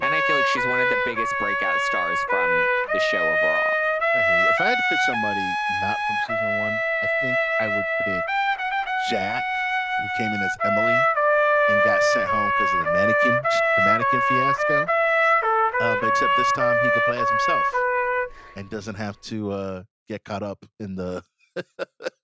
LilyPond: \new Staff \with { instrumentName = "trumpet" } { \time 4/4 \tempo 4 = 105 cis''4 b'4 cis''2 | b'4 dis''2 e''4 | fis''4 gis''2 e''4~ | e''2~ e''8 g''8 fis''16 g''16 fis''8~ |
fis''2~ fis''8 e''4 d''8~ | d''4. cis''4 d''4 e''8~ | e''8 cis''4 d''8 e''4 a'8 b'8 | cis''4 d''4 cis''4 b'4 | }